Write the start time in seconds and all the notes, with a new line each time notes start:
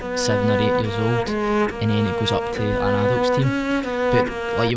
0.00 B3
0.85 A#3
1.26 G#3
1.69 A#3
2.56 B3
3.42 C#4
3.83 B3
4.27 A#3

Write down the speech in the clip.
seven or eight years old, and then it goes up to an adults team. But like you